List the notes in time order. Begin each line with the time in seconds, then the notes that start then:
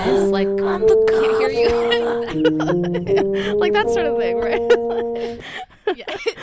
0.03 G3
0.79 A3
1.53 A#3
2.30 D#3
2.67 F3
3.07 G3
3.44 G#3
3.83 A#3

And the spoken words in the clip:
miss. Like I'm the can't hear you. like that sort of thing, right? yeah,